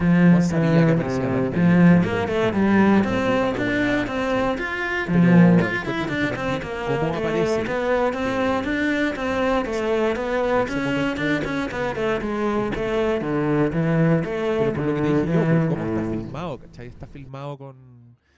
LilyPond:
\new Staff \with { instrumentName = "cello" } { \time 4/4 \tempo 4 = 118 f4 e4 c4 f4 | ais8 a8 g4 c'4 d'4 | c'4 f'4 f4 f'8 e'8 | d'8 c'8 ais4 a4 b4 |
c'4 d'4 c'4 a4 | b4 cis'4 d'8 cis'8 b8 a8 | gis4 a4 d4 e4 | a4 d4 e4 a,4 | }